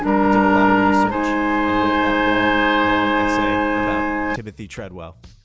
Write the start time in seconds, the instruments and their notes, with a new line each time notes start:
0.00 bassoon G3, clarinet D4, oboe A#4, flute A#5
1.09 bassoon G#3, clarinet D#4, oboe C5, flute G#5